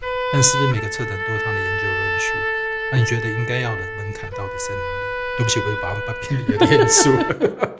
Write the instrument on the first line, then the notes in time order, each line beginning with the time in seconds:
oboe
0.01 B4
0.74 A4
4.32 B4
6.56 A4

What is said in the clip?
但是不是每个策展都有他的研究论述？那、啊、你觉得应该要的门槛到底在哪里？对不起，我就把它把偏离了点数。